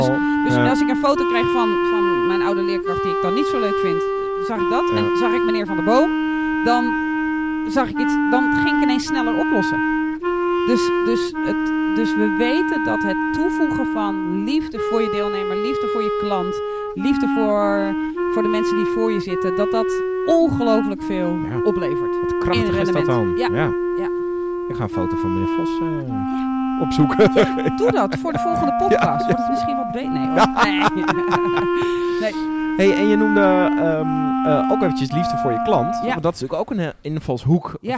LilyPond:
\new Staff \with { instrumentName = "clarinet" } { \time 4/4 \tempo 4 = 53 d'4 f'4. g'4. | f'4 dis'2 d'4 | dis'4 f'4 dis'2~ | dis'4 gis'2 cis'8 dis'8 |
f'4 fis'4 cis'8 dis'8 f'4~ | f'2 e'4 c'4~ | c'4 ais4. c'8 d'16 dis'16 f'8~ | f'8 dis'8 d'4 c'4 ais4 | }